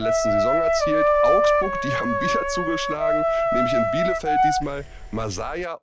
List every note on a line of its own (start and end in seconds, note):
0.00 0.80 E5
0.80 1.61 D5
1.61 2.96 C#5
2.97 4.21 E5
4.23 4.64 F#5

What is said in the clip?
letzten Saison erzielt. Augsburg, die haben wieder zugeschlagen, nämlich in Bielefeld diesmal. Masaya